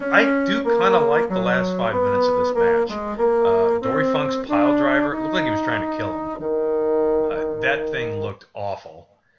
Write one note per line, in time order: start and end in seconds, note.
0.00 0.64 C#4
0.64 1.28 A#3
1.29 1.90 F#3
1.90 2.54 B3
2.54 2.86 A#3
2.89 3.17 G#3
3.17 3.81 A#3
3.81 4.44 C4
4.48 5.11 D4
5.11 6.39 D#4
6.39 8.30 D#3